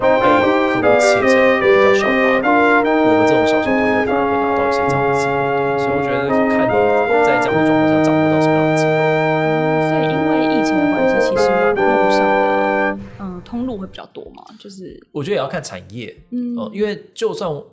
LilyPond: <<
  \new Staff \with { instrumentName = "trumpet" } { \time 4/4 \tempo 4 = 148 g''2 f''4 dis''4 | d''4 dis''4 f''4 g''4~ | g''4 gis''4 f''2~ | f''2.~ f''8 dis''8~ |
dis''8 f''2 g''4.~ | g''1~ | g''1 | f''4 g''2. | }
  \new Staff \with { instrumentName = "horn" } { \time 4/4 c''2 d''4 c''4 | b'4 c''4 ais'2~ | ais'4 gis'2.~ | gis'1~ |
gis'8 c''4 ais'2~ ais'8~ | ais'1~ | ais'2. c''4~ | c''4 b'2. | }
  \new Staff \with { instrumentName = "trombone" } { \time 4/4 dis'8 f'8 g'4 gis'8 g'4.~ | g'2 f'4 dis'4~ | dis'2 cis'2~ | cis'2.~ cis'8 dis'8~ |
dis'4. d'4 dis'4.~ | dis'1~ | dis'1 | gis'4 d'2. | }
  \new Staff \with { instrumentName = "tuba" } { \time 4/4 c'8 d'8 dis'4 b4 c'4 | g4 c'4 d'4 dis'4~ | dis'4 c'4 cis'2 | cis2~ cis8 cis'4 c'8~ |
c'8 gis4 ais4 dis4.~ | dis1~ | dis4 dis'4. d'8 c'8 ais8 | gis4 g2. | }
>>